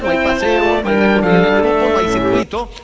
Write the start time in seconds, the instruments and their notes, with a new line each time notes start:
0.00 cello C4, horn E4, clarinet C5, oboe G5
0.39 cello A3, horn F4, oboe A5
0.64 clarinet D5
0.82 cello G3, horn D4, clarinet A#4, oboe G5
1.22 cello F3, clarinet A4, oboe F5
1.45 cello G3
1.63 cello A3, oboe E5
2.03 cello A2, horn C#4
2.21 clarinet G4